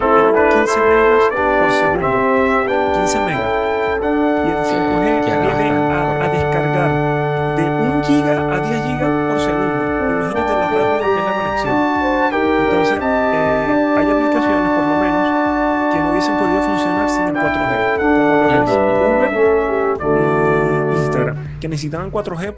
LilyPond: <<
  \new Staff \with { instrumentName = "trumpet" } { \time 4/4 \tempo 4 = 90 a'8 b'8 c''4 d''4 e''4 | g''2 fis''2~ | fis''1~ | fis''2.~ fis''8 g''8~ |
g''8 ais''4 a''4 g''4 a''8~ | a''1~ | a''2 g''4 fis''4 | e''2 d''2 | }
  \new Staff \with { instrumentName = "horn" } { \time 4/4 e'4 a'4 g'2~ | g'4 a'2.~ | a'1~ | a'4. d''2~ d''8~ |
d''2 c''8 ais'4 dis''8~ | dis''8 d''2.~ d''8~ | d''2~ d''8 a'4. | b'4 a'8 g'8 fis'2 | }
  \new Staff \with { instrumentName = "trombone" } { \time 4/4 c'8 d'8 e'4 d'4 c'4 | d'4 e'4 d'2~ | d'1~ | d'4. a'2 d'8~ |
d'8 g'4 fis'4 g'4.~ | g'4. fis'2~ fis'8~ | fis'2 e'4 d'4~ | d'4 cis'4 a2 | }
  \new Staff \with { instrumentName = "tuba" } { \time 4/4 a2 b4 c'4 | b4 cis'4 d'2 | d1~ | d4. d'4. c'8 ais8 |
a8 g4 d'4 dis'8 d'8 c'8~ | c'8 d'2.~ d'8~ | d'2~ d'8 cis'8 d'4 | g4 a4 d2 | }
>>